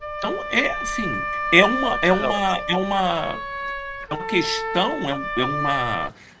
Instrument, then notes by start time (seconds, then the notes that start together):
oboe
0.00 D5
3.04 C#5
4.08 A4
5.09 D5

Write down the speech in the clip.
Então, é assim, é uma, é uma, é uma é uma questão, é, é, uma,